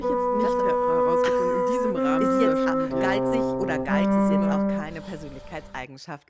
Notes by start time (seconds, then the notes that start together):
0.00 B3
1.93 C4
2.89 C3
3.87 G3